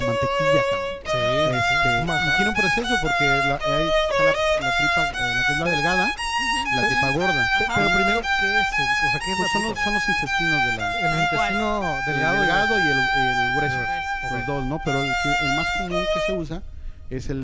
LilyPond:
\new Staff \with { instrumentName = "violin" } { \time 4/4 \tempo 4 = 117 cis''2 dis''4 f''4 | fis''4 gis''8 fis''8 f''4 dis''4 | cis''8 dis''8 f''4 fis''4 gis''4 | ais''4 gis''4 g''4 f''4 |
g''4 gis''4 ais''4 gis''4 | g''4 f''2 g''4~ | g''1~ | g''4 f''2 dis''4 | }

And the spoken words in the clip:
mantequilla, cabrón. Sí, sí, sí, Este, es y tiene un proceso porque la- ahí está la, la tripa, eh, la que es la delgada, y la tripa gorda. Ajá, pero primero, ¿qué es el, o sea, qué es Pues la son, tripa, los, son los intestinos de la... el Tal intestino delgado, el delgado y, el, el grueso. El grueso. Los dos, ¿no? Pero el, que, el más común que se usa es el